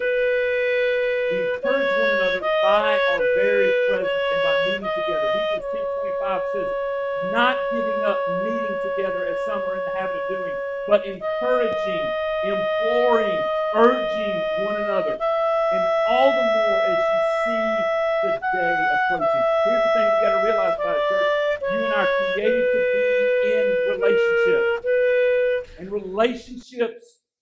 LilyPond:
\new Staff \with { instrumentName = "clarinet" } { \time 4/4 \tempo 4 = 75 b'2 cis''4 dis''8 cis''8 | b'4 cis''4 dis''4 cis''4~ | cis''1~ | cis''2 dis''2~ |
dis''2. e''4~ | e''2. fis''4 | e''2 d''4 cis''4 | b'2 ais'4 b'4 | }